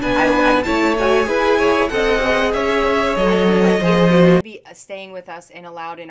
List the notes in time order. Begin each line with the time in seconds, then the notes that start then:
0.00 B3 D4 B4 G#5
0.63 A3 E4 C#5 A5
0.97 F#4 G#5
1.24 E4 G#4 B4
1.58 C#5
1.88 C4 A4 D#5 F#5
2.24 G#4
2.53 C#4 C#5 E5
3.16 F#3 A4 D#5
3.80 F3 G#4 C5
4.10 F#4